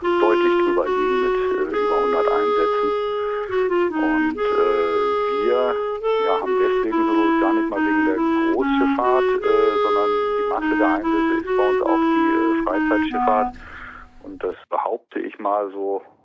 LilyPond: \new Staff \with { instrumentName = "clarinet" } { \time 4/4 \tempo 4 = 142 f'2 fis'2 | gis'1~ | gis'16 fis'8 f'8 dis'4 gis'4.~ gis'16~ | gis'2~ gis'16 a'4 fis'8.~ |
fis'16 e'2 dis'4 e'8.~ | e'16 cis'4 fis'4 gis'4.~ gis'16~ | gis'4 dis'4 e'4 fis'4 | e'2 dis'4 b4 | }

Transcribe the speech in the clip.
deutlich drüber liegen mit äh, über 100 Einsätzen. Und äh, wir ja, haben deswegen so los gar nicht mal wegen der Großschifffahrt, äh, sondern die Masse der Einsätze ist bei uns auch die Freizeitschifffahrt. Und das behaupte ich mal so